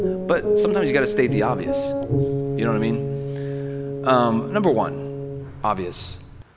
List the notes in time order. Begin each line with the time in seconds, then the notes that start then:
0.00 F#3
0.43 G#3
1.28 C#3
1.65 C#4
2.11 C#3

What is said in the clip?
but sometimes you got to state the obvious. You know what I mean? Um, number one, obvious